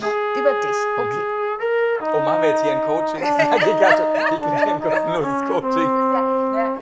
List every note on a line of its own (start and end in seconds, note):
0.02 1.59 G#4
1.59 1.99 A#4
2.00 3.20 D#4
3.21 3.60 D4
3.60 4.40 D#4
4.40 4.79 D4
4.79 5.19 D#4
5.20 5.60 C#4
5.60 6.80 C4